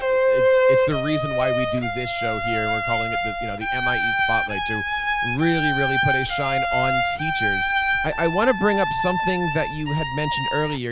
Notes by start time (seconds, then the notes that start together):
0.00 C5
0.91 D#5
1.81 F5
3.59 G5
4.49 G#5
5.39 G5
6.28 F5
7.18 G5
8.10 A5
9.85 A#5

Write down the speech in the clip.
it's it's the reason why we do this show here and we're calling it the you know the MIE spotlight to really really put a shine on teachers. I, I want to bring up something that you had mentioned earlier.